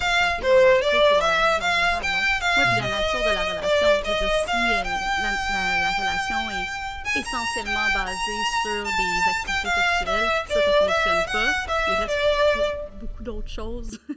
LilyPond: \new Staff \with { instrumentName = "violin" } { \time 4/4 \tempo 4 = 149 f''4 c''4 d''4 e''4 | f''4 g''4 f''4 dis''4~ | dis''4 d''4 dis''4 f''4 | g''1~ |
g''4. gis''8 ais''4 g''4 | ais''2 a''4. g''8 | f''4 e''4 d''4 e''4 | fis''4 e''4 d''2 | }